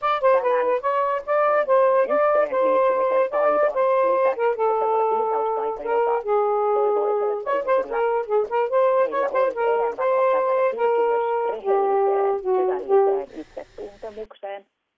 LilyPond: \new Staff \with { instrumentName = "saxophone" } { \time 4/4 \tempo 4 = 145 d''8 c''8 b'4 cis''4 d''4 | c''4 d''4 c''2 | d''4 c''4. ais'8 a'4~ | a'2 ais'4 gis'4~ |
gis'2 cis''8 c''8 ais'4 | gis'8 ais'8 c''4 cis''8 c''8 ais'4 | c''2 ais'2 | g'2 fis'4 g'4 | }